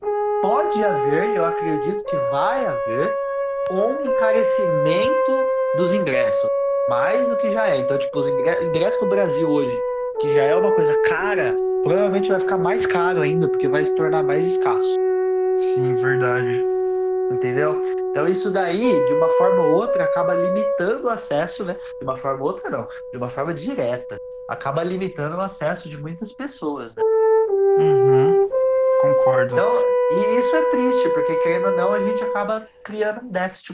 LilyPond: \new Staff \with { instrumentName = "horn" } { \time 4/4 \tempo 4 = 59 gis'2 cis''2 | c''2 cis''2 | b'2 a'4 fis'4~ | fis'1~ |
fis'2~ fis'8 b'4 cis''8~ | cis''8 b'2.~ b'8~ | b'2~ b'8 a'8 g'4 | c''4 b'2. | }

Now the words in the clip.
pode haver, eu acredito que vai haver, um encarecimento dos ingressos, mais do que já é. Então, tipo, os ingressos para o Brasil hoje, que já é uma coisa cara, provavelmente vai ficar mais caro ainda, porque vai se tornar mais escasso. Sim, verdade. Entendeu? Então isso daí, de uma forma ou outra, acaba limitando o acesso, né? De uma forma ou outra, não. De uma forma direta acaba limitando o acesso de muitas pessoas, né? Uhum. Concordo. Então, e isso é triste, porque querendo ou não, a gente acaba criando um déficit